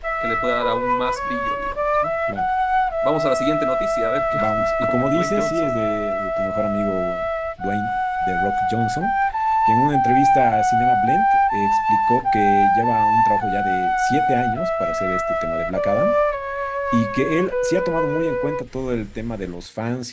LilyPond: \new Staff \with { instrumentName = "flute" } { \time 4/4 \tempo 4 = 103 e''4 b'4 cis''4 d''8 e''8 | fis''4 e''2.~ | e''1~ | e''4 fis''2~ fis''8 g''8 |
a''4 g''4 fis''4 g''8. a''16~ | a''4 g''4 a''4 fis''4~ | fis''4 e''2 d''4 | cis''2 b'2 | }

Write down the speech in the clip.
que le pueda dar aún más brillo, digamos, ¿no? Claro. Vamos a la siguiente noticia, a ver qué. Vamos. Y como dices, sí, es de, tu mejor amigo Dwayne de Rock Johnson, que en una entrevista a Cinema Blend explicó que lleva un trabajo ya de siete años para hacer este tema de Black Adam y que él sí ha tomado muy en cuenta todo el tema de los fans